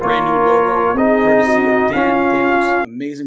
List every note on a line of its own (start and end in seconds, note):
0.00 0.93 A#3
0.00 0.95 F4
0.00 0.95 A#4
0.00 0.97 C#5
0.93 1.88 C4
0.93 1.93 D#4
0.93 1.44 G#4
0.93 1.92 D#5
1.44 1.92 F#4
1.92 2.85 C#4
1.92 2.85 F4
1.92 2.85 F5